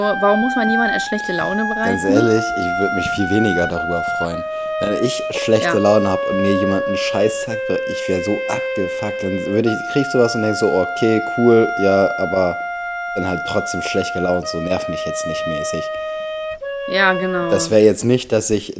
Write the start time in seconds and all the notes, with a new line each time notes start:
0.00 G5
1.05 G#5
2.14 F5
3.18 F#5
3.73 F5
4.29 D#5
5.33 C#5
7.48 C5
9.64 F5
14.42 D#5
16.61 C#5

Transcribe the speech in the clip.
warum muss man jemandem erst schlechte Laune bereiten? Ganz ehrlich, ich würde mich viel weniger darüber freuen. Wenn ich schlechte Ja. Laune habe und mir jemand einen Scheißtag, be- ich wäre so abgefuckt, dann würde ich, krieg ich sowas und denke so, okay, cool, ja, aber bin halt trotzdem schlecht gelaunt, so nerv mich jetzt nicht mäßig. Ja, genau. Das wäre jetzt nicht, dass ich,